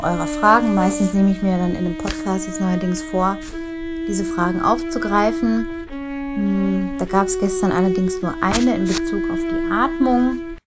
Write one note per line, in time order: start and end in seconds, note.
0.00 1.13 D4
1.13 3.49 D#4
3.52 5.87 E4
5.88 7.06 C#4
7.06 8.21 F#4
8.21 10.57 E4